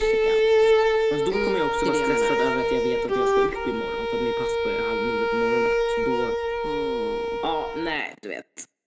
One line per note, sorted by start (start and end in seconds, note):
0.00 1.31 A4
1.33 3.08 A#4
3.08 3.52 G4
3.54 7.95 A#4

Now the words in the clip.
checka out. Fast då kommer jag också det är vara det stressad över att jag vet att jag ska upp imorgon. För att min pass börjar halv nio på morgonen. Så då, mm, ja nej du vet.